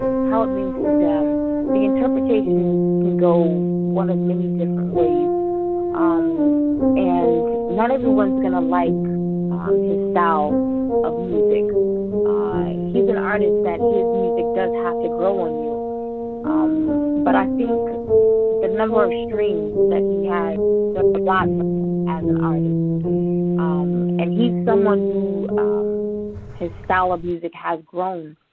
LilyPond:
\new Staff \with { instrumentName = "tuba" } { \time 4/4 \tempo 4 = 73 c'4 d'4 c'4 f4~ | f2 f'4~ f'16 e'8 d'16~ | d'16 c'8 ais4 c'4 f4 g16~ | g8. c'8 ais8 gis8 g8 gis8 f8 g16~ |
g16 gis8 ais2.~ ais16 | dis'8 d'8 c'8 ais8 a4 ais8 gis8 | g4 gis8 g8 f4 e4 | f2 g4 gis4 | }